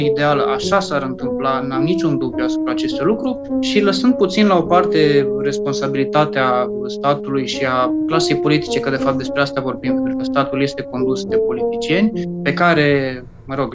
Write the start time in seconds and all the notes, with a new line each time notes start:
0.00 A3
0.30 G#3
0.62 F#3
1.19 B3
1.73 E4
2.32 D#4
2.91 C#4
3.49 C4
4.06 C#4
4.65 G#3
7.52 C#4
7.81 D#4
8.11 F4
8.67 A#3
8.98 C4
9.25 C#4
9.84 C4
10.39 C#4
10.97 G3
11.28 A3
11.57 A#3
12.12 F3